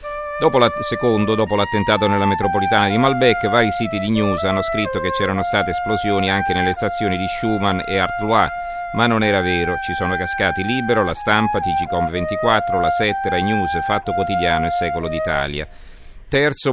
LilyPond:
\new Staff \with { instrumentName = "flute" } { \time 4/4 \tempo 4 = 124 d''2. ais''4 | a''4 g''4 f''2 | e''8 d''8 e''4 c''4 f''4~ | f''4 g''4 f''2~ |
f''2. g''4~ | g''2. gis''4 | g''8 f''8 dis''4 f''4 g''4~ | g''4 f''2 dis''4 | }